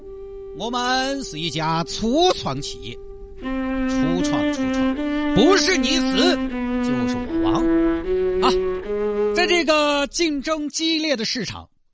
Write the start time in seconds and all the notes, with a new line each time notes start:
0.00 G4
3.42 C4
4.19 D4
4.55 C4
4.96 D4
5.71 C4
6.50 B3
7.29 E3
8.03 F#3
8.84 G#3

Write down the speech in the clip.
我们是一家初创企业，初创初创，不是你死就是我亡，啊！在这个竞争激烈的市场，